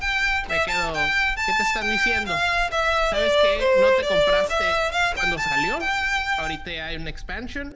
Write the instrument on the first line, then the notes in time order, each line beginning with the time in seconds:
violin
0.00 G5
0.49 E5
0.67 A5
0.94 G5
1.36 A5
1.81 G5
2.26 F5
2.71 E5
3.13 D5
3.59 C5
4.02 D5
4.49 E5
4.92 F5
5.16 G5
5.36 A5
5.79 G5